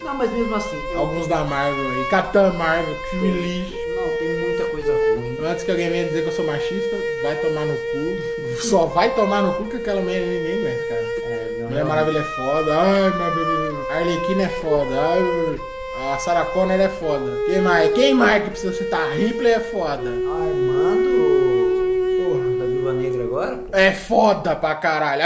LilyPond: \new Staff \with { instrumentName = "viola" } { \time 4/4 \tempo 4 = 81 c''2 cis''4 c''4~ | c''4 ais'4. a'8 ais'4~ | ais'1 | c''4 ais'2. |
dis''4. d''4 c''4 b'16 a'16 | b'4 c''2 gis'4~ | gis'4 ais'2 fis'4~ | fis'1 | }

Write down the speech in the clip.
Não, mas mesmo assim, eu... Alguns da Marvel aí. Capitã Marvel, que filme lixo. Não, tem muita coisa ruim. Antes que alguém venha dizer que eu sou machista, vai tomar no cu. Só vai tomar no cu que aquela mulher ninguém aguenta, cara. É, não, Mulher realmente. Maravilha é foda. Ai, mas... Arlequina é foda. Ai, a Sarah Connor é foda. Quem mais? Quem mais que precisa citar? Ripley é foda. Armando Porra. da Viúva Negra agora, pô. É foda pra caralho.